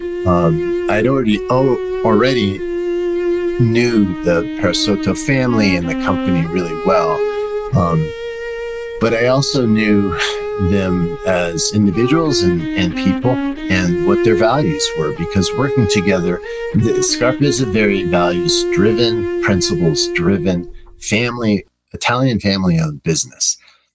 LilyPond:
\new Staff \with { instrumentName = "viola" } { \time 4/4 \tempo 4 = 93 f'2 fis'2 | f'2 dis'2~ | dis'8 cis'8 c'4 gis'2 | ais'2 gis'2~ |
gis'2~ gis'8 g'8 f'8 dis'8 | c'8 cis'8 dis'8 f'4 ais'4 gis'8~ | gis'4. ais'8 fis'8 dis'8 f'16 fis'16 f'8~ | f'1 | }